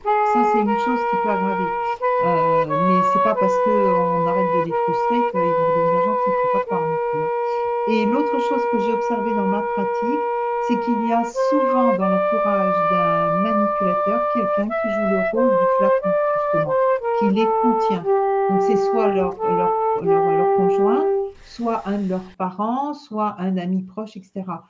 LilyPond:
\new Staff \with { instrumentName = "saxophone" } { \time 4/4 \tempo 4 = 90 gis'4 ais'2 b'4 | cis''4 b'2 ais'4 | b'2 ais'2~ | ais'1~ |
ais'4 c''4 d''2~ | d''2 e''4 c''4 | d''4 c''8 ais'8 a'4 g'4~ | g'4 a'4 g'2 | }